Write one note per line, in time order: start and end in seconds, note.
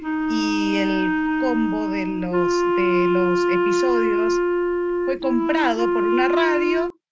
0.00 2.29 D#4
2.29 5.18 F4
5.18 5.75 E4
5.75 6.90 F4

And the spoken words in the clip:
Y el combo de los, de los episodios fue comprado por una radio